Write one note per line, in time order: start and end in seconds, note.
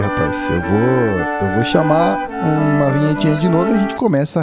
0.00 0.57 B3
0.00 0.58 D4
0.00 0.29 D5
0.00 1.14 G5
0.31 0.59 B4
0.57 1.14 C#4
0.57 1.13 E4
0.57 1.72 A4
1.13 2.27 D4
1.13 1.71 D4
1.13 1.71 F#5
1.71 2.26 B3
1.71 2.28 B4
1.71 2.28 G5
2.26 2.54 A3
2.26 2.83 C#4
2.26 3.13 A4
2.26 2.58 F#5
2.54 2.83 G3
2.54 2.85 E5
2.84 3.12 F#3
2.84 3.41 D4
2.84 3.13 D5
3.13 3.38 G3
3.13 3.41 B4
3.13 3.98 E5
3.38 3.95 A3
3.38 3.98 C#4
3.38 3.71 A4
3.71 3.98 G4